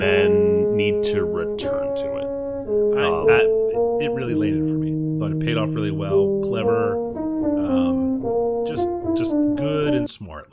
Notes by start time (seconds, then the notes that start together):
0.00 G#3
1.61 C#4
2.65 G#3
3.21 A3
3.73 A#3
4.26 D#3
6.08 G3
6.61 A#3
7.15 D#4
7.42 D4
7.67 C4
8.23 A#3
8.77 F4
9.04 E4
9.29 D4
9.55 C#4
9.85 D4